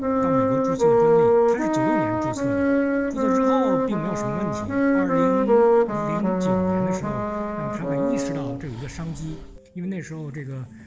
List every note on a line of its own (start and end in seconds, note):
0.00 0.78 C4
0.78 1.56 A#3
1.57 2.34 D#4
2.34 3.12 C#4
3.15 3.89 C4
3.89 4.67 G#3
4.67 5.06 C#4
5.07 5.46 C4
5.46 5.85 A#3
5.87 6.22 G#3
6.22 7.00 F#3
7.01 7.79 G#3
7.80 8.57 C#3